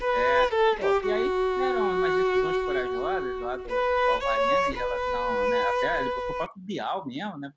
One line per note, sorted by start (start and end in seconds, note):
0.00 0.50 B4
0.50 0.77 A4
0.81 1.02 G4
1.02 3.66 F#4
3.69 4.20 B4
4.20 4.73 C#5
4.75 6.46 B4